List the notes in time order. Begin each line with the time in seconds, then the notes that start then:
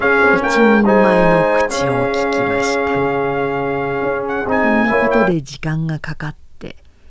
0.00 C#4 G#4 F5
0.22 C4
0.42 A#3 A#4 G5
0.84 G#3 D#4 C5 G#5
1.69 C#4 G#4 F5
2.94 C#3
4.02 C#4
4.28 F#5
4.46 C4 D#4 G#5
4.87 A#3 E4 C#5
5.10 G5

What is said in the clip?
一人前の口を聞きました。こんなことで時間がかかって